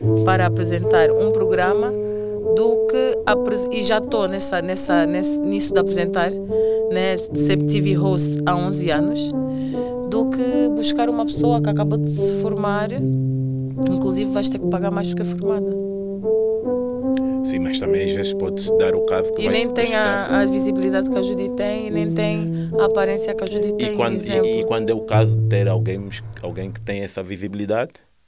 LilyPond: \new Staff \with { instrumentName = "tuba" } { \time 4/4 \tempo 4 = 74 a,4 a4 gis4 a4 | b4 cis'4 d'4 g4 | a4 d2 d'8 c'8 | b8 c'8 d'4 d4 g4 |
c4 c'4 f4 g4 | a8 b8 c'4 g4 a4 | b4 c'4 b4 e4 | a4 gis4 a4 a,4 | }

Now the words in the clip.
para apresentar um programa do que e já estou nessa nessa nesse, nisso de apresentar né de ser TV host há 11 anos do que buscar uma pessoa que acabou de se formar inclusive vais ter que pagar mais porque é formada Sim, mas também às vezes pode-se dar o caso que E nem tem a, a, visibilidade que a Judy tem e nem tem a aparência que a Judy tem, e quando, e, e, quando é o caso de ter alguém, alguém que tem essa visibilidade,